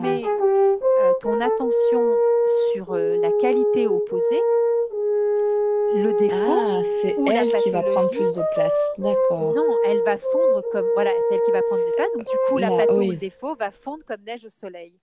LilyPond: \new Staff \with { instrumentName = "horn" } { \time 4/4 \tempo 4 = 147 g'8 gis'8 g'4 c''4 ais'8 a'8 | ais'2. gis'4~ | gis'2 ais'2 | gis'1~ |
gis'2 ais'4 c''4 | ais'8 dis''8 d''4 c''4 ais'4~ | ais'4 c''4 ais'2~ | ais'2 c''4 ais'4 | }